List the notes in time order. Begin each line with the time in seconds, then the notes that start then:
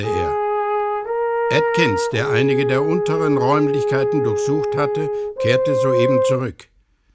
0.02 G#4
1.05 A#4
2.13 G#4
5.36 C5